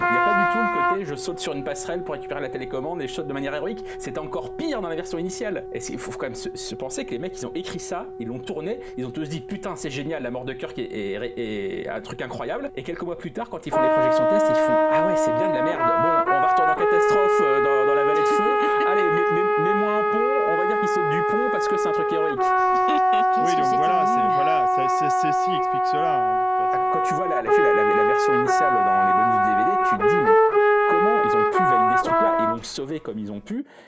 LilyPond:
\new Staff \with { instrumentName = "trombone" } { \time 4/4 \tempo 4 = 59 f'4 fis'2.~ | fis'1~ | fis'1~ | fis'4. dis'2 e'8 |
fis'8 gis'2.~ gis'8~ | gis'2 fis'2~ | fis'2. gis'4 | fis'4. gis'16 a'16 gis'4 fis'8 e'8 | }